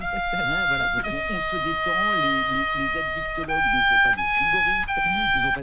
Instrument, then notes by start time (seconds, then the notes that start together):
oboe
0.00 F5
1.03 D#5
3.48 G5
4.16 G#5
4.87 G5